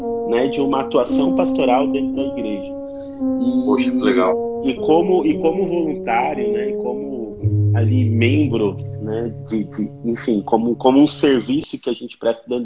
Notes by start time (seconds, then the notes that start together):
0.00 A#3
1.09 C4
2.16 C#4
3.19 C4
4.22 A#3
4.76 G#3
5.31 F#3
6.32 G#3
7.42 G#2
8.44 C#3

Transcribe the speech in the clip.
né, de uma atuação pastoral dentro da igreja. E, Poxa, que legal e como e como voluntário né e como ali membro né de, de, enfim como como um serviço que a gente presta dentro